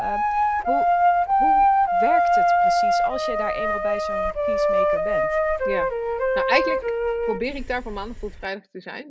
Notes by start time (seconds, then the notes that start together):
0.00 G#5
0.63 F5
1.26 G5
1.86 F5
3.09 D#5
4.34 D5
4.95 D#5
5.59 C5
5.90 A#4
6.19 C5
6.82 A#4